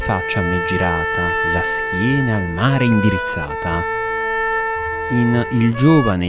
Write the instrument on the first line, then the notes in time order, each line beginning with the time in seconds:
oboe
0.00 A4
2.67 B4
3.47 A4
5.73 C#5